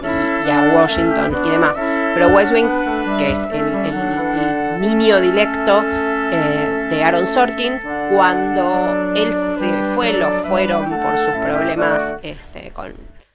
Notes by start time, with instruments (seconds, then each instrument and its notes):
0.00 bassoon C#4, clarinet E4, oboe A4, flute E5
0.42 bassoon D4, clarinet D4, flute F#5
0.86 bassoon A3, clarinet C#4, flute E5
1.09 oboe G4
1.28 bassoon B3, clarinet D4, oboe F#4, flute D5
1.74 bassoon C#4, clarinet E4, oboe A4, flute E5
2.16 bassoon D4, clarinet D4, flute F#5
2.41 bassoon C#4
2.60 bassoon B3, oboe B4
2.85 bassoon A3
3.04 bassoon G3, flute E5
3.49 bassoon A3, clarinet C#4, oboe A4
3.71 bassoon G3
3.90 bassoon F#3, clarinet D4, flute F#5
4.15 bassoon E3
4.34 bassoon D3
4.78 bassoon A3, clarinet C#4, flute E5
7.82 bassoon D3, clarinet D4, flute F#5
8.71 bassoon F#3, flute D5
9.56 bassoon G3, oboe G4, flute B4
9.98 bassoon F#3, oboe A4, flute D5
10.43 bassoon G3, oboe B4, flute E5
10.67 flute F#5
10.80 flute G5
10.88 bassoon A3, oboe A4, flute F#5
11.31 bassoon A2, clarinet C#4, flute E5
11.52 oboe G4
11.73 bassoon D3, clarinet A3, oboe F#4, flute D5